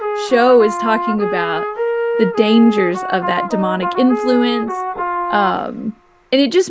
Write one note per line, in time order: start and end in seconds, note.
0.00 0.29 G#4
0.30 0.59 F#4
0.59 1.17 F4
1.18 1.76 G#4
1.76 2.34 A#4
2.34 2.92 G#4
2.94 3.21 F#4
3.21 3.49 F4
3.49 3.78 D#4
3.81 3.95 F4
3.95 4.09 F#4
4.09 4.67 G#4
4.67 4.96 F#4
4.97 5.56 F4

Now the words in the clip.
show is talking about the dangers of that demonic influence um and it just